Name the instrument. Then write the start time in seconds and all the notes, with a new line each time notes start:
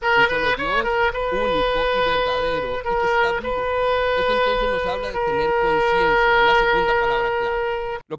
oboe
0.02 A#4
0.28 B4
0.58 C#5
0.83 A#4
1.13 B4
2.84 A#4
3.43 B4
5.13 A#4